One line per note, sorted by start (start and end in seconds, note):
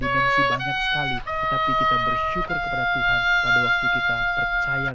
0.01 0.58 C#5
0.58 1.19 F#5
1.26 2.48 D#5
2.48 4.91 F5